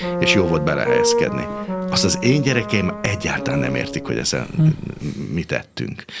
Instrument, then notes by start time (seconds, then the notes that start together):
bassoon
0.00 F3
0.83 A#3
1.24 G#3
1.66 F#3
2.48 G#3
3.33 C#3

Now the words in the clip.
és jó volt belehelyezkedni azt az én gyerekeim egyáltalán nem értik, hogy ezen hm. mit tettünk.